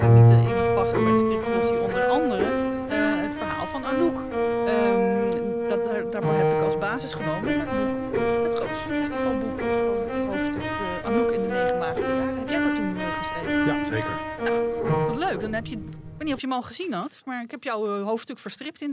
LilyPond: \new Staff \with { instrumentName = "double bass" } { \time 4/4 \tempo 4 = 125 ais,4 ais4 a4 ais4 | b4 c'4 d'4 dis'4 | c'4 ais2.~ | ais4 dis2 dis'8 d'8 |
c'4 ais4 dis'8 d'8 c'4 | ais4 c'8 d'8 dis'4 ais4 | b4 c'4 d'4 dis'4 | d'4 dis'4 ais4 dis4 | }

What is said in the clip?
er niet eh, in paste bij de stripglossie. Onder andere eh, het verhaal van Anouk. Ehm, dat, daar, daarvoor heb ik als basis genomen het boek, eh, het grote Songfestivalboek, het ho- hoofdstuk eh, Anouk in de negen magere jaren. Heb jij dat toen eh, geschreven? Ja, zeker. Wat leuk. Dan heb je, ik weet niet of je hem al gezien had, maar ik heb jouw hoofdstuk verstript in